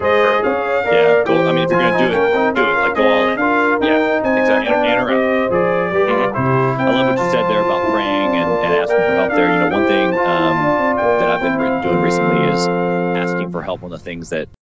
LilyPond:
<<
  \new Staff \with { instrumentName = "trumpet" } { \time 4/4 \tempo 4 = 142 dis''4 f''2 g''4 | gis''4 g''4 f''4 dis''4 | f''4 g''4 gis''4 g''8 f''8 | dis''4 d''2 c''4 |
g''4 a''2.~ | a''4 g''4 f''4 g''4 | a''2 g''4. f''8~ | f''1 | }
  \new Staff \with { instrumentName = "horn" } { \time 4/4 c''4 cis''4 d''4 c''4~ | c''4 ais'4 gis'8 ais'8 c''4 | ais'2 c''4 d''4 | c''2 b'4 g'4 |
c''2. d''4~ | d''2. c''4~ | c''4 d''2 c''4 | a'1 | }
  \new Staff \with { instrumentName = "trombone" } { \time 4/4 gis'2 ais'4 g'4 | f'8 dis'8 cis'8 dis'8 f'4 gis'4 | f'4 dis'2 d'4 | g'4 gis'4 g'8 f'8 e'4~ |
e'4 f'2.~ | f'4 ais'4 a'4 g'4 | f'2. e'4 | c'1 | }
  \new Staff \with { instrumentName = "tuba" } { \time 4/4 gis4 cis'4 ais4 e4 | f4 ais8 c'8 cis'4 c'4 | d'4 dis'4 c'4 b4 | c'4 f4 g4 c4 |
c'4 f4 f'8 e'8 d'8 c'8 | ais8 a8 ais8 c'8 d'4 e'4 | f'8 e'8 d'8 c'8 ais4 c'4 | f1 | }
>>